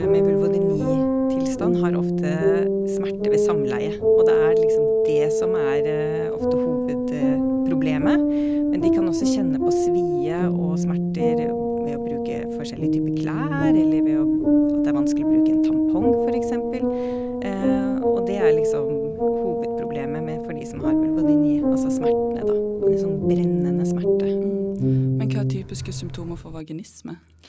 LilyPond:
\new Staff \with { instrumentName = "tuba" } { \time 4/4 \tempo 4 = 75 g4 c'4 f4 g4 | gis4 a2. | b4 c'4 d'4 e'8 c'8 | f'4 f4 ais2 |
dis4 dis'4 d'4 dis'4 | ais4 b4 c'8 ais8 a4 | ais2 dis'8 d'8 c'8 ais8 | gis8 g8 f4 g4 c4 | }